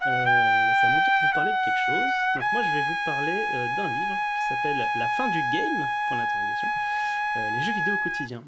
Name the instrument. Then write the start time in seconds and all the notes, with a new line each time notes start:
trumpet
0.00 F#5
0.25 G5
1.32 F#5
2.40 G#5